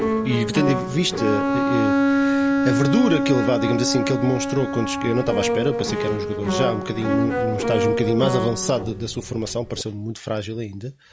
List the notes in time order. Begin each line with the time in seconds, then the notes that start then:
0.00 A3
0.29 G#3
0.55 F#3
1.16 C#4
5.27 A#3
5.87 G#3
6.45 F#3
7.03 C#4
7.29 B3
7.62 A#3
8.20 F#3